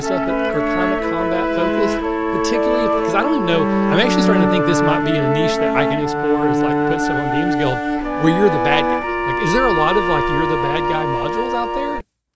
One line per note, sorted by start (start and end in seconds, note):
0.00 1.49 A3
0.00 0.50 C#4
0.00 0.26 A4
0.00 2.02 E5
0.28 0.53 B4
0.51 0.99 D4
0.51 1.01 C#5
0.99 3.99 E4
0.99 2.01 B4
1.49 1.99 G#3
2.00 3.50 A3
2.00 8.01 A4
2.00 2.52 C#5
2.52 3.00 D5
3.00 4.00 C#5
3.51 4.01 G3
4.01 4.51 F#3
4.01 5.50 D4
4.01 5.01 D5
4.53 5.01 D3
5.01 6.01 A3
5.01 6.01 E5
5.50 5.99 C#4
5.99 6.99 D3
5.99 8.49 D4
5.99 8.02 F#5
6.99 7.99 D4
8.01 9.01 B3
8.01 12.01 D5
8.01 9.01 G#5
8.51 9.01 E4
9.01 12.01 A#3
9.01 12.01 F4
9.01 12.01 A#5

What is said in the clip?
stuff, but are kind of combat focused. Particularly if because I don't even know. I'm actually starting to think this might be a niche that I can explore. Is like put stuff on DM's Guild where you're the bad guy. Like, is there a lot of like you're the bad guy modules out there?